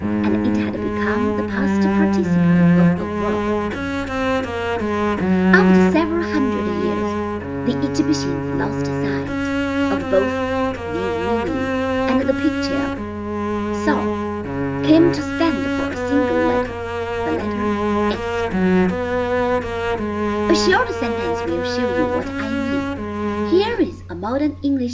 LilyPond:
\new Staff \with { instrumentName = "cello" } { \time 4/4 \tempo 4 = 81 gis,4 gis4 g4 f4 | gis4 cis'8 c'8 ais8 gis8 fis4 | gis2 cis2~ | cis8 cis'4 c'4 ais4 c'8~ |
c'8 cis'4 gis2 cis8~ | cis8 cis'4 b4 ais4 gis8~ | gis8 ais8 fis8 b4 ais8 gis4 | ais4 b4 cis'4 gis4 | }